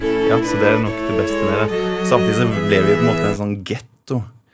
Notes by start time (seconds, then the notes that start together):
0.00 A2 C#4 E4 A4
0.42 D4 B4
0.84 A3 E4 A4 C#5
1.29 G#3
1.68 F#3 F#4 D#5
2.51 E3 B3 G#4 E5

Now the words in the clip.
Ja, så det er nok det beste med det. Samtidig så ble vi på en måte en sånn getto